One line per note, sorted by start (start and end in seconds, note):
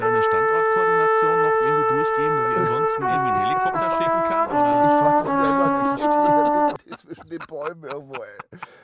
0.01 3.01 A4
3.01 3.74 F#4
3.74 4.49 E4
4.50 5.25 D4
5.26 5.98 C#4
5.98 6.73 D4